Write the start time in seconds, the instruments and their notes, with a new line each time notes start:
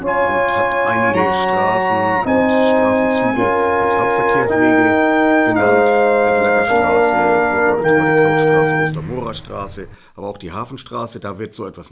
0.00 tuba C#4, trombone F4, horn C#5
0.06 trumpet G#5
1.12 tuba F#3, trombone F#4, trumpet A#5
2.23 tuba C4, trombone D#4, horn C5, trumpet G#5
3.34 tuba C#4, trombone F4, horn A#4
4.48 trombone D#4, tuba D#4, trumpet G5
5.55 tuba G#3, horn C5, trumpet F5
6.67 tuba A#3, trombone D4, horn A#4
7.80 tuba D#3, trombone A#3, trumpet G5